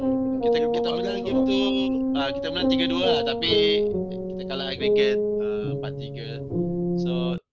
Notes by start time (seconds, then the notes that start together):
0.00 C4
0.40 A#3
1.30 C4
2.15 C#4
2.60 C4
3.03 A#3
3.48 G#3
3.91 F#3
4.80 G#3
5.63 C#3
6.52 F3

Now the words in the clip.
feel aku tahu. Kita kita menang game tu, uh, kita menang 3-2 lah tapi kita kalah aggregate uh, 4-3. So